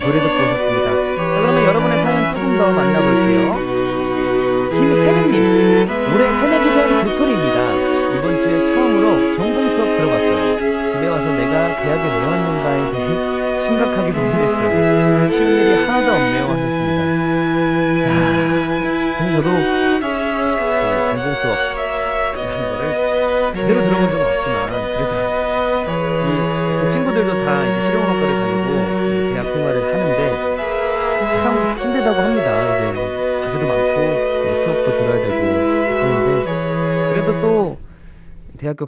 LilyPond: <<
  \new Staff \with { instrumentName = "violin" } { \time 4/4 \tempo 4 = 51 d''4 cis''8 d''16 e''16 cis''4 b'4~ | b'4 e''4 dis''8 cis''4. | dis''4 e''2 dis''4 | e''4 fis''4 gis''2~ |
gis''8 fis''8 e''4 fis''8 e''8 dis''4 | cis''4 dis''4 cis''2~ | cis''4 dis''4 e''4 fis''8 e''8 | dis''2 e''4 cis''4 | }
  \new Staff \with { instrumentName = "violin" } { \time 4/4 cis''8 b'4. ais'4 fis'4 | gis'8 a'8 b'4 fis'4 gis'4~ | gis'2 fis'2 | gis'4 a'8 b'2~ b'8~ |
b'4 cis''2~ cis''8 b'8 | ais'8 cis''8 b'2 ais'4~ | ais'4 b'2 cis''4 | b'1 | }
  \new Staff \with { instrumentName = "viola" } { \time 4/4 d'8 fis'8 g'8 cis'8 fis'8 e'8 dis'4 | e'4 b8 cis'8 dis'4 e'4 | dis'4 cis'2 b4~ | b8 e'4 dis'8 e'2~ |
e'8 fis'8 gis'4 fis'2~ | fis'2 gis'4 fis'4~ | fis'2 gis'4 fis'4~ | fis'2 e'8 fis'8 gis'4 | }
  \new Staff \with { instrumentName = "cello" } { \time 4/4 b4 e4 fis4 b,4 | e8 fis8 gis8 a8 b4 cis'4 | c'4 cis'4 ais4 b4 | gis8 e8 b4 e2 |
e'8 dis'8 cis'8 b8 ais4 b4 | fis8 ais8 b4 e4 fis4~ | fis4 b4 ais8 gis8 ais4 | b4 a4 gis4 e4 | }
>>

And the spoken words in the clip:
노래 듣고 오셨습니다. 자, 그러면 여러분의 사연 조금 더 만나볼게요. 김혜린님, 올해 새내기 된 도토리입니다. 이번 주에 처음으로 전공 수업 들어봤어요. 집에 와서 내가 대학에 왜 왔는가에 대해 심각하게 고민했어요. 쉬운 일이 하나도 없네요. 하셨습니다. 야 사실 저도 그 전공 수업이라는 거를 제대로 들어본 적은 없지만 그래도 이제 친구들도 다 이제 실용음악과를 다니고 이제 대학 생활을 하는데 참 힘들다고 합니다. 이제 뭐 과제도 많고 이제 수업도 들어야 되고 하는데 그래도 또 대학교